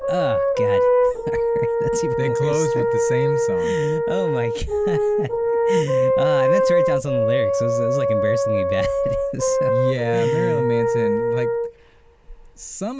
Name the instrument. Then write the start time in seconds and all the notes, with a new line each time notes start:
horn
0.00 C#5
0.55 B4
1.15 A#4
4.67 G#4
5.29 A#4
5.86 C5
7.04 C#5
9.37 C5
9.97 A#4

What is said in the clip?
Oh God! All right, that's even they worse. closed with the same song. Oh my God! Uh, I meant to write down some of the lyrics. It was, it was like embarrassingly bad. so, Yeah, Marilyn Manson, like some